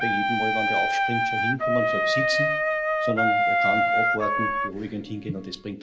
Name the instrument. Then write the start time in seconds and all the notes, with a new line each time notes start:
trumpet
0.00 G5
1.59 D#5
3.16 F5
4.19 C#5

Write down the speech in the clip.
bei jedem Mal, wenn der aufspringt, schon hinkommen und sagt sitzen, sondern er kann abwarten, beruhigend hingehen und das bringt